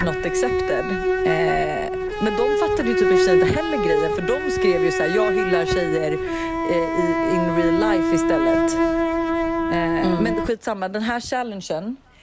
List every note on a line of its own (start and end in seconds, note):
0.00 2.08 F#4
2.09 2.79 G#4
2.81 3.48 F#4
3.48 4.18 G#4
4.18 6.26 F#4
6.26 10.45 E4